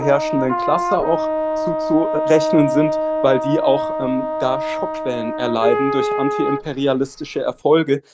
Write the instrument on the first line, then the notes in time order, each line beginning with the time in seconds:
trombone
0.00 D#4
0.49 F4
1.01 D#4
5.61 G#4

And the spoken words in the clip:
herrschenden Klasse auch zuzurechnen sind, weil die auch ähm, da Schockwellen erleiden durch antiimperialistische Erfolge,